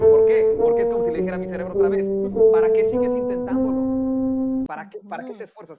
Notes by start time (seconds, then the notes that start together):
0.00 A3
0.58 A#3
1.15 F#3
1.73 G3
2.35 A3
2.92 B3
3.50 C4